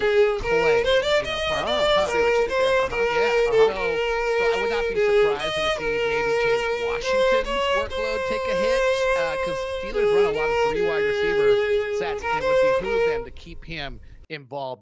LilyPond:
\new Staff \with { instrumentName = "violin" } { \time 4/4 \tempo 4 = 145 gis'4 ais'4 c''8 d''8 dis''4 | d''4 ais'4 c''4 ais'4~ | ais'8 a'8 ais'2. | gis'4 dis''4 ais'2~ |
ais'4 c''4 cis''4 c''4~ | c''1 | gis'4 ais'4 gis'2~ | gis'4. ais'8 c''4 ais'4 | }